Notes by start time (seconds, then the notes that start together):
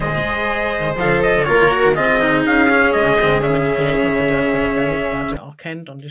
0.00 G#3 G#4 C5 D#5
0.95 F3 A4 F5
1.22 D#5
1.44 A#3 F4 A#4 C#5
1.70 F#4
1.95 C4 F4 G#4 D#5
2.19 D#4
2.45 C#4 F5
2.69 C#4
2.92 G#3 D#5
3.20 C4
3.41 C#3 C#4 E5